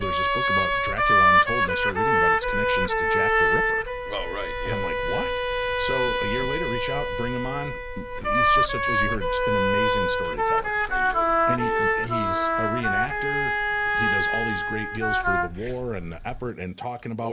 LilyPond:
\new Staff \with { instrumentName = "oboe" } { \time 4/4 \tempo 4 = 124 cis''2 d''4 cis''8 b'8 | a'4 b'4 a'2 | b'1~ | b'1~ |
b'4 d''4 cis''4 b'4~ | b'4. a'8 gis'8 fis'8 e'4 | a'4 e'4. fis'8 gis'4~ | gis'2. fis'8 f'8 | }